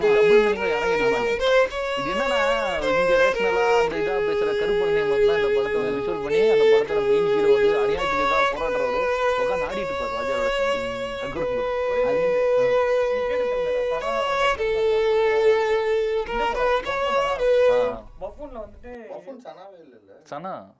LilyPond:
\new Staff \with { instrumentName = "violin" } { \time 4/4 \tempo 4 = 107 gis'4 ais'4. c''8 cis''4~ | cis''4 c''4 ais'4 gis'4~ | gis'2.~ gis'16 a'8.~ | a'16 gis'2 cis''4 b'8.~ |
b'4~ b'16 cis''2~ cis''8.~ | cis''16 b'2.~ b'8.~ | b'4 cis''4 a'2~ | a'4 ais'8 b'8 cis''4 b'4 | }